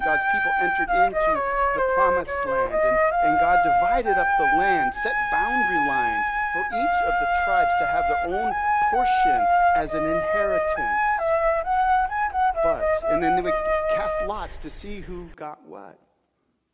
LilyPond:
\new Staff \with { instrumentName = "flute" } { \time 4/4 \tempo 4 = 134 g''2 f''8 dis''8 cis''4 | c''4 cis''8 c''8 dis''4 f''4~ | f''4 g''2 gis''4~ | gis''2. f''4~ |
f''2~ f''8 fis''8 gis''4 | fis''4 f''4 dis''2 | gis''4 e''4 fis''4 gis''8 fis''8 | e''8 dis''8 e''8 fis''8 dis''2 | }